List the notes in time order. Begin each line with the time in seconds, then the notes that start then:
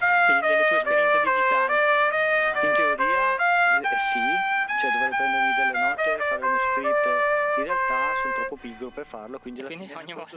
0.00 F5
0.41 D#5
0.85 D5
1.25 C5
1.68 D5
2.11 D#5
2.54 D5
2.98 C5
3.38 F5
3.83 G5
4.67 G#5
5.11 G5
5.74 F5
5.97 D#5
6.19 D5
6.42 C5
6.83 D5
7.68 C5